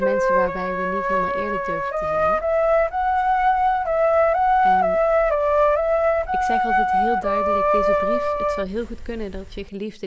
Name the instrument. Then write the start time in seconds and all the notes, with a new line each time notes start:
flute
0.00 C5
0.46 C#5
1.91 D#5
2.40 E5
2.90 F#5
3.85 E5
4.34 F#5
4.82 E5
5.30 D5
5.76 E5
6.26 F#5
7.23 D5